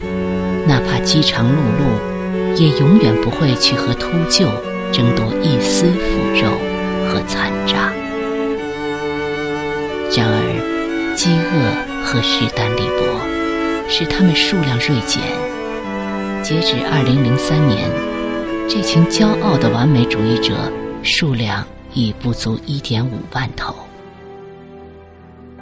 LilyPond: <<
  \new Staff \with { instrumentName = "violin" } { \time 4/4 \tempo 4 = 91 cis''1 | b'4 cis''4 d''4 cis''4 | b'4 cis''4 d''4 e''4~ | e''4 fis''2 d''4 |
e''8 fis''8 g''4 fis''4 d''4 | e''4 fis''2. | e''2 d''2 | cis''4 b'4 a'2 | }
  \new Staff \with { instrumentName = "violin" } { \time 4/4 a'2 b'4. a'8 | gis'4 fis'2~ fis'8 e'8 | d'4 a'2 b'4 | a'1~ |
a'4 b'4 cis''4 b'4 | a'2. b'4~ | b'4 a'8 g'8 fis'4 e'4~ | e'8 a'4 gis'8 e'2 | }
  \new Staff \with { instrumentName = "viola" } { \time 4/4 fis'2 gis'4. fis'8~ | fis'8 e'8 d'8 cis'8 b4 ais4 | b4 e'4 d'2 | cis'4 d'2 fis'4 |
e'4 d'4 cis'4 fis'4 | e'4 d'2.~ | d'4 cis'4 d'4 b4 | e'4. d'8 cis'2 | }
  \new Staff \with { instrumentName = "cello" } { \time 4/4 fis,4 fis4 f4 fis4 | gis4 ais4 b4 fis4 | g4 a16 g8. fis4 g4 | a4 d2 d'4 |
cis'4 b4 ais4 b4 | cis'4 d'4. cis'8 b8 a8 | g4 a4 b4 gis4 | a4 e4 a,2 | }
>>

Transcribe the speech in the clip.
哪怕饥肠辘辘，也永远不会去和秃鹫争夺一丝腐肉和残渣。然而，饥饿和势单力薄，使它们数量锐减。截止二零零三年。这群骄傲的完美主义者数量已不足一点五万头，